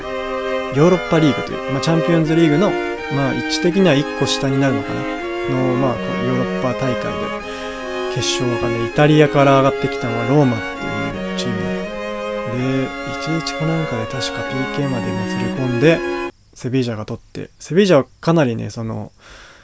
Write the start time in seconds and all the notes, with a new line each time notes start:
0.00 C4 G4 C5 D#5
0.73 B3 G#4 D5 F5
1.49 C4 G4 C5 D#5
2.22 D4 F4 A#4 F5
2.97 D#4 G5
3.70 C4 G#4 G#5
4.46 C#4 F5
4.82 C4 D#4
5.18 A#3 F4 C#5
5.57 G#3
5.92 F#3 A#4 D#5
6.66 G#3 G#4 C5
7.03 C#5
7.39 C4 D#5 G#5
7.82 F#4
8.15 C#4 F4 C#5
8.89 C4 D#4 G#4
9.26 F#5
9.63 C#4 F5
10.00 C4
10.38 A#3 C#5 F#5
10.75 G#3 F5
11.13 F#3 A#4 D#5
11.84 G#3 C5
11.90 G#4
12.57 C#4 C#5 F5
13.74 B3
14.07 A#3 C#4 F#5
14.48 G#3
14.81 F#3 A#5
15.17 D#4
15.56 C#4 F4 G#5
15.93 B4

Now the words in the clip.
ヨーロッパリーグという、まあ、チャンピオンズリーグの、まあ、位置的には1個下になるのかな。の、まあ、こうヨーロッパ大会で決勝がねイタリアから上がってきたのはローマっていうチームで。で1-1かなんかで確か PK までもつれ込んで セビージャが取ってセビージャはかなりねその